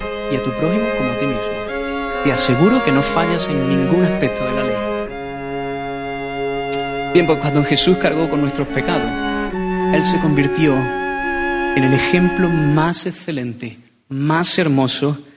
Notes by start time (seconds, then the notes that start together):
0.00 G#3 G#4 C5 D#5
1.67 C#4 C#5 F5
2.13 C4
2.53 A#3 A#4
2.96 G#3
3.37 F#3 D#5
4.22 G#3 G#4 C5
5.06 C#3 C#5 F5
7.83 C#4
8.66 A3 C#4 F#5
9.08 G#3
9.49 F#3 F#4 A5
10.34 C#4 G#5
11.22 F4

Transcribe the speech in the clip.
y a tu prójimo como a ti mismo. Te aseguro que no fallas en ningún aspecto de la ley. Bien, pues cuando Jesús cargó con nuestros pecados, Él se convirtió en el ejemplo más excelente, más hermoso